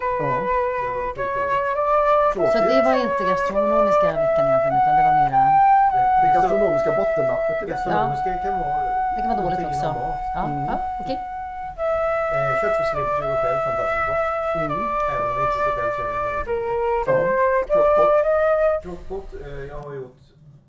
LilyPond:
\new Staff \with { instrumentName = "flute" } { \time 4/4 \tempo 4 = 102 b'2 cis''4 d''4 | e''4 cis''4 d''4 e''4 | fis''4 g''4 fis''4 e''4~ | e''4 fis''2.~ |
fis''1 | e''2 d''8 e''4.~ | e''4 d''2. | ais'4 c''4 d''4 dis''4 | }